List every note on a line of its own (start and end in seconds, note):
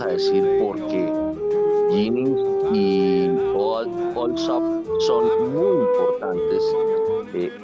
0.00 0.69 G4
0.70 1.36 D#4
1.36 2.05 G#4
2.06 3.78 G4
3.81 4.15 F4
4.16 4.85 E4
4.85 5.50 A4
5.50 6.19 B4
6.21 7.24 A4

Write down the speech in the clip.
a decir por qué Jennings y Allsop son muy importantes eh,